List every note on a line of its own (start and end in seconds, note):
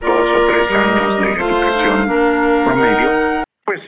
0.01 0.68 A#3
0.01 0.68 F4
0.01 1.37 A#4
0.01 0.70 D5
0.68 1.37 G3
0.68 1.37 G4
0.68 1.39 D#5
1.37 2.07 A3
1.37 1.73 F4
1.37 2.06 C5
1.37 2.77 F5
1.74 2.06 D#4
2.06 2.76 A#3
2.06 2.75 D4
2.06 3.44 A#4
2.76 3.44 D#3
2.76 3.44 D#4
2.76 3.44 F#5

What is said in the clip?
dos o tres años de educación promedio, pues